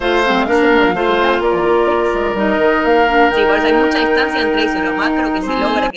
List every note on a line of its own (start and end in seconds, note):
0.00 0.46 A3
0.00 0.24 F4
0.00 0.46 C5
0.00 1.42 F5
0.25 0.47 C4
0.47 0.94 A#3
0.47 0.94 D4
0.47 0.94 A#4
0.94 1.39 A3
0.94 2.36 F4
0.94 1.42 C5
1.39 2.10 A#3
1.39 5.42 A#4
1.39 2.36 D5
2.14 2.33 G#3
2.33 2.57 G3
2.33 3.07 D#4
2.33 2.84 D#5
2.57 2.81 D#3
2.84 3.30 A#3
2.84 3.29 F5
3.08 3.31 D4
3.29 4.95 D#3
3.29 5.90 D#4
3.29 5.42 G5
4.97 5.45 D#4
5.42 5.90 C4
5.42 5.89 C5
5.42 5.90 G#5